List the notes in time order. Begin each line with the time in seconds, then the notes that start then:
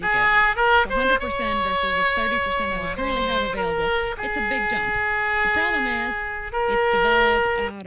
0.01 G#4
0.56 A#4
0.89 C5
1.19 C#5
2.96 C5
3.56 A#4
4.17 G#4
6.52 A#4